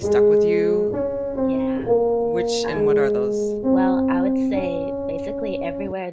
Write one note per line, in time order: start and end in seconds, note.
0.02 0.92 G#3
0.92 1.36 C#4
1.36 1.81 C4
1.86 2.74 A#3
2.74 3.63 G#3
3.63 4.53 C4
4.53 5.89 C#4